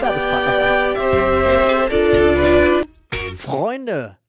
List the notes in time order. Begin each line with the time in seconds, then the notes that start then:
0.00 B3 G4 D5 G5
0.95 C4 C5 E5
1.89 D4 F4 A4 D5
2.35 B4